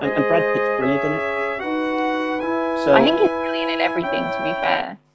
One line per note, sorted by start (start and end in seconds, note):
0.00 0.80 G#3
0.00 1.58 G#4
0.00 0.79 C5
0.00 0.81 D#5
0.79 1.62 C#4
0.79 1.59 C#5
0.79 1.60 E5
1.58 2.42 D#4
1.58 2.38 F#4
1.58 4.00 B4
1.58 2.39 F#5
2.39 4.01 E4
2.39 4.82 E4
2.39 3.99 G#5
4.00 4.81 C#4
4.00 4.80 C#5
4.00 4.82 G5